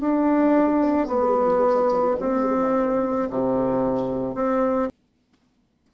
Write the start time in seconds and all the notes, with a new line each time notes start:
0.00 D4
1.07 B3
2.20 C4
3.30 C3
4.34 C4